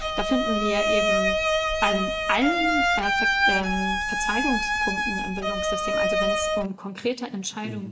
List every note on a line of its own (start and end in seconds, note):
0.00 2.40 D#5
2.41 3.01 F5
3.02 3.62 G5
3.63 5.41 G#5
5.41 6.61 D#5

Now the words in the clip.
Da finden wir eben an allen äh, Ver ähm, Verzweigungspunkten im Bildungssystem, also wenn es um konkrete Entscheidungen mhm.